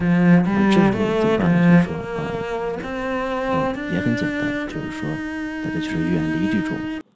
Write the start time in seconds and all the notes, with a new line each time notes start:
0.00 F3
0.46 G3
0.92 A3
1.43 F3
1.85 A#3
2.83 C4
3.74 D4
4.70 D#4